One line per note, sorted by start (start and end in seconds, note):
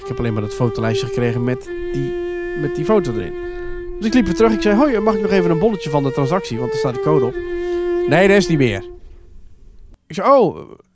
0.00 1.62 G4
1.65 4.07 F4
4.07 4.88 E4
4.88 5.69 A4
5.69 6.50 A#4
6.53 6.92 A4
6.92 7.32 G4
7.32 8.94 F4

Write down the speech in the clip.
Ik heb alleen maar dat fotolijstje gekregen met die, met die foto erin. Dus ik liep weer terug, ik zei, hoi, mag ik nog even een bonnetje van de transactie, want er staat die code op. Nee, dat is niet meer. Ik zei, oh,